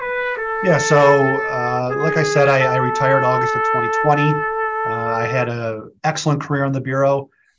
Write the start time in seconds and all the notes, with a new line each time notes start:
0.00 B4
0.37 A4
1.89 G#4
2.58 A4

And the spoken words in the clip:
Yeah, so uh, like I said, I, I retired August of 2020. Uh, I had an excellent career in the bureau,